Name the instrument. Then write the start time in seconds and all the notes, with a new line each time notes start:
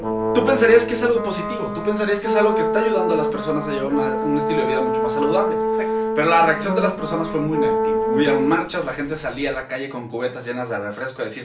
bassoon
0.00 A2
1.14 G#3
2.22 A3
3.33 G#3
3.91 A3
6.40 G#3
6.66 F#3
6.96 G#3
7.51 A3